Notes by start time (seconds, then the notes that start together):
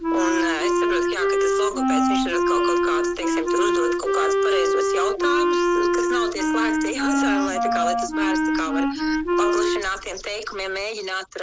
0.00 E4
0.57 F4
1.17 G4
1.72 C4
2.29 F4
3.19 E4
3.43 F4
4.03 G4
5.17 F4
6.34 D#4
6.94 C#4
7.51 A#3
8.08 D#4
8.65 C#4
8.94 D#4
9.24 F4